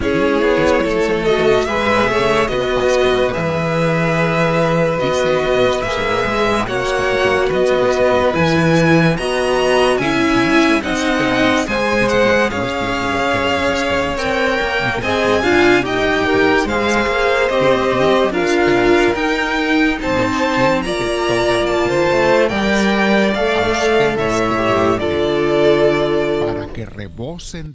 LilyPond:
<<
  \new Staff \with { instrumentName = "violin" } { \time 4/4 \tempo 4 = 72 cis''4. dis''8 e''4 dis''4 | e''2 dis''4 e''4 | fis''4 dis''4 gis''4 ais''4 | gis''4 fis''4 gis''8 fis''8 f''4~ |
f''4 g''4 gis''4 g''4 | f''4 dis''4 f''4 g''4 | a''4 ais''4 a''4 g''4 | f''4 e''4 d''2 | }
  \new Staff \with { instrumentName = "violin" } { \time 4/4 gis'4 a'4 b'8 cis''8 b'4~ | b'1 | cis''4 b'2 dis''4 | e''4 dis''4 c''4 cis''4~ |
cis''2 dis''8 f''8 dis''8 ais'8 | c''2 ais'2 | c''4 d''4~ d''16 c''8. d''4~ | d''4 cis''4 a'2 | }
  \new Staff \with { instrumentName = "viola" } { \time 4/4 e'4. fis'8 gis'4 fis'4 | gis'2 fis'4 gis'4 | fis'2 e'4 fis'4 | e'4 dis'4 gis'2~ |
gis'4 ais'4 gis'8 f'8 g'4 | gis'4 g'4 f'4 dis'4~ | dis'4 f'2 ais'4 | a'4. g'8 f'2 | }
  \new Staff \with { instrumentName = "cello" } { \time 4/4 cis'8 b8 a4 gis8 a8 b4 | e2 b4 ais8 gis8 | ais4 b4 e4 b4 | cis'4 c'4 gis4 cis'4~ |
cis'4 c'8 ais8 c'8 d'8 dis'4 | gis8 ais8 c'4 d'4 dis'4 | c'4 ais4. a8 g4 | a4 a,4 d2 | }
>>